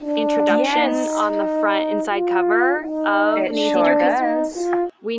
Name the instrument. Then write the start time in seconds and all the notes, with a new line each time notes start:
horn
0.00 D4
0.70 D#4
2.10 F4
2.80 D#4
3.49 D4
4.16 D#4
4.54 F4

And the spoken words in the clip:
introduction yes. on the front inside cover of it Nancy sure Drew? does. We